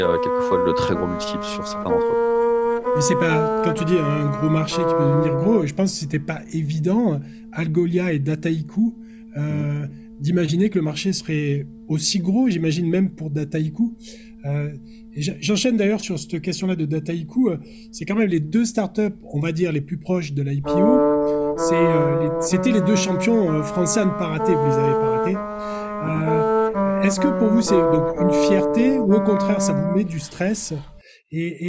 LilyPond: \new Staff \with { instrumentName = "bassoon" } { \time 4/4 \tempo 4 = 64 b4 gis4 ais4 b8 a8 | gis4 e4 a2~ | a1~ | a1~ |
a1~ | a2 d4 e4 | fis4 gis4 a4 gis4 | a8 g8 fis8 e8 d4 g4 | }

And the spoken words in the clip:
euh, quelquefois de très gros multiples sur certains d'entre eux. Mais c'est pas quand tu dis un gros marché qui peut devenir gros, je pense que c'était pas évident Algolia et Dataiku euh, mm. d'imaginer que le marché serait aussi gros. J'imagine même pour Dataiku. Euh, J'enchaîne d'ailleurs sur cette question-là de Dataiku. Euh, c'est quand même les deux startups, on va dire, les plus proches de l'IPO. C'est, euh, c'était les deux champions euh, français à ne pas rater. Vous les avez pas ratés. Euh, est-ce que pour vous c'est donc une fierté ou au contraire ça vous met du stress? Et,